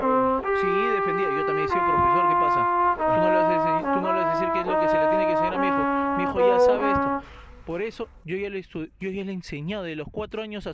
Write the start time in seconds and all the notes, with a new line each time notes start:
0.00 C4
0.43 G4
1.70 F4
2.98 D#4
3.83 C#4
4.03 E4
4.68 D#4
5.53 C#4
6.35 B3
6.80 C#4